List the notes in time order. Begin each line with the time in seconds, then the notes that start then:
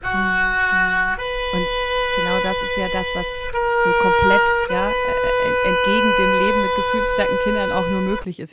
0.03 F#4
1.17 B4
3.53 A#4
4.68 B4